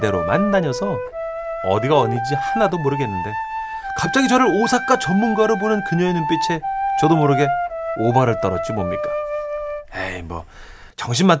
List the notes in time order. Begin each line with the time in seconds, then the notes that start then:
0.00 D5
0.53 B4
1.11 E5
1.92 G4
2.15 G5
2.72 A5
3.82 G5
6.03 A5
6.61 G5
7.13 F5
7.68 E5
7.96 F5
8.09 G5
8.25 E5
8.77 D5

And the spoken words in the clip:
대로만 다녀서 어디가 어딘지 하나도 모르겠는데 갑자기 저를 오사카 전문가로 보는 그녀의 눈빛에 저도 모르게 오바를 떨었지 뭡니까? 에이 뭐 정신만